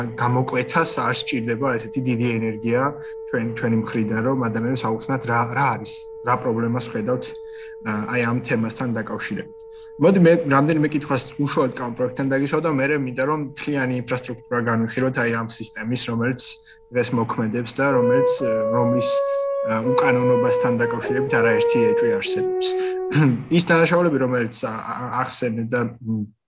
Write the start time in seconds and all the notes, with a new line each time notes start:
0.00 A4
17.89 B4
18.38 C#5
19.83 B4
20.79 A#4
21.04 G#4
21.28 A#4
22.25 F#4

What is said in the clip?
გამოკვეთას არ სჭირდება ესეთი დიდი ენერგია ჩვენ ჩვენი მხრიდან, რომ ადამიანებს აუხსნათ რა რა არის, რა პრობლემას ხედავთ აი ამ თემასთან დაკავშირებით. მოდი მე რამდენიმე კითხვას უშუალოდ კამ პროექტთან დაგიშვა და მე მინდა რომ თლიანი ინფრასტრუქტურა განვიხილოთ აი ამ სისტემის, რომელიც დღეს მოქმედებს და რომელიც რომლის უკანონობასთან დაკავშირებით არაერთი ეჭვი არსებობს. ის დანაშაულები, რომელიც ახსენე და